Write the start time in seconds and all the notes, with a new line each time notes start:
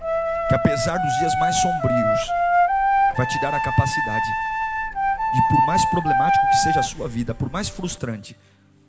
0.00 E5
0.91 F#5
1.79 E5
2.27 F5
2.67 G5
3.13 A5
4.94 G5
5.17 A5
6.02 G5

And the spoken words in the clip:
Que apesar dos dias mais sombrios, vai te dar a capacidade de por mais problemático que seja a sua vida, por mais frustrante,